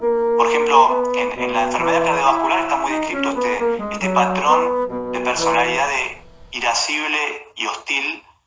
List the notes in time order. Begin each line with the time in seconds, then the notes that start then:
0.00 A#3
0.86 B3
1.35 B2
1.77 E3
2.23 E4
2.88 D#4
3.11 C#4
3.34 B3
3.58 A#3
3.77 G#3
4.00 F#3
4.45 B3
4.88 B2
5.36 E3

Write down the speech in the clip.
por ejemplo, en, la enfermedad cardiovascular está muy descrito este, este patrón de personalidad de irascible y hostil